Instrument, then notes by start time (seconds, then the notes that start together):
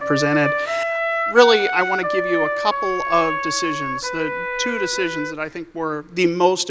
trumpet
0.00 D5
0.66 E5
1.35 F#5
2.02 D5
2.70 C#5
4.02 B4